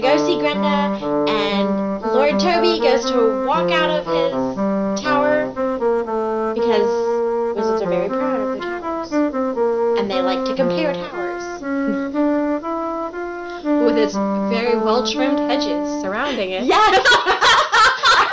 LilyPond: \new Staff \with { instrumentName = "bassoon" } { \time 4/4 \tempo 4 = 119 d4 g4 d4 g4 | a8 g8 a8 ais8 c'4 f4 | e8 c8 g4 c4 c'8 ais8 | a4 ais2 a8 f8 |
c'4 f'8 e'8 d'8 c'8 ais4 | c'4 f4 f'4 cis'4 | d'4 e'4 f'4 d'4 | g4 a4 d'2 | }